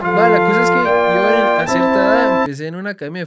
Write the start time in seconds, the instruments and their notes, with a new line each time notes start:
0.00 tuba F3, trombone F4, horn A4, trumpet F5
0.83 tuba A#3, horn D5, trumpet G5
1.66 tuba C4, trombone E4, horn C5, trumpet A5